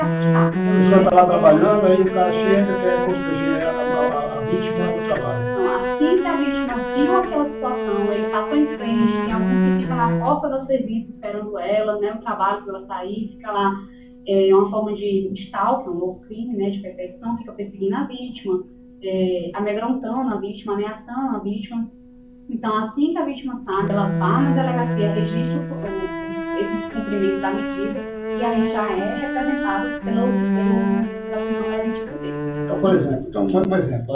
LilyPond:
\new Staff \with { instrumentName = "cello" } { \time 4/4 \tempo 4 = 58 e8 fis8 gis4 a8 b8 cis'8 b8 | a4 b4 cis'8 b8 a4~ | a8 gis8 fis8 e8 b2~ | b1~ |
b1~ | b2. e4~ | e4 e'4 cis'4 a4 | d'4 g4 a4 d4 | }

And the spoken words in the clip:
afastar. Tem A pessoa está lá trabalhando, aí o cara chega, quer constranger a, a- a- vítima no trabalho. Então, assim que a vítima viu aquela situação, ele passou em frente, tem alguns que ficam na porta do serviço esperando ela, né, o trabalho para ela sair, fica lá, é uma forma de stalking, um novo crime, né, de perseguição, fica perseguindo a vítima, é, amedrontando a vítima, ameaçando a vítima. Então, assim que a vítima sabe, ela vai na delegacia, registra o- o- o- esse descumprimento da medida e aí já é representado pelo, pelo, pela prisão preventiva dele. Então, por exemplo, então, um exemplo,